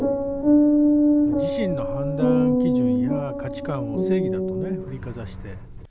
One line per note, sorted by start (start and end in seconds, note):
0.00 0.42 C#4
0.42 1.30 D4
1.32 2.19 C#4
2.19 3.07 B3
3.07 3.94 C#4
3.94 4.82 F#3